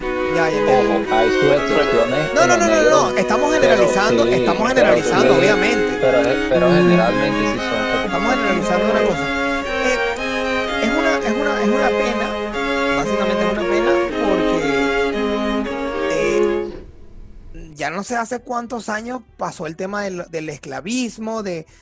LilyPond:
<<
  \new Staff \with { instrumentName = "violin" } { \time 4/4 \tempo 4 = 115 b'2 fis''4 e''4 | fis''8 e''8 dis''2.~ | dis''4. fis''2 f''8 | fis''8 gis''2 fis''4 f''8~ |
f''8 dis''4 f''4 g''4 gis''8 | g''8 f''4 dis''2~ dis''8 | f''4 dis''4 cis''4 dis''4 | f''4 dis''4 cis''2 | }
  \new Staff \with { instrumentName = "violin" } { \time 4/4 fis'4 gis'4 b'8 c''8 cis''4~ | cis''4 b'2.~ | b'4. gis'2~ gis'8~ | gis'8 cis''4 c''8 cis''8 dis''4 cis''8~ |
cis''8 c''4 cis''2 dis''8~ | dis''4 cis''8 c''2~ c''8 | cis''4 c''4 ais'4 gis'4~ | gis'2~ gis'8 g'8 gis'4 | }
  \new Staff \with { instrumentName = "viola" } { \time 4/4 dis'4. e'8 fis'4 gis'4 | fis'1~ | fis'4. dis'2 cis'8 | dis'8 f'4 dis'4 gis'4.~ |
gis'2~ gis'8 ais'4 gis'8~ | gis'1~ | gis'4. fis'8 f'4 dis'4 | cis'4 c'4 cis'8 dis'8 f'4 | }
  \new Staff \with { instrumentName = "cello" } { \time 4/4 b8 ais8 gis4 dis'4 cis'8 b8 | ais4 b2.~ | b4. c'2 cis'8~ | cis'8 f4 gis4 c'4 cis'8~ |
cis'8 gis4 cis'4 c'8 ais8 c'8~ | c'8 cis'4 gis2~ gis8 | cis'4 gis4 ais4 c'4 | cis'4 gis4 ais4 gis4 | }
>>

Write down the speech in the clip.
Ya, ya entiendo. Ojo, hay sus excepciones. no, no, no, no, no, estamos generalizando, estamos generalizando, obviamente. Pero, pero generalmente sí son. estamos generalizando una cosa. Eh, es una, es una, es una pena básicamente es una pena porque eh, ya no sé hace cuántos años pasó el tema del, esclavismo, de,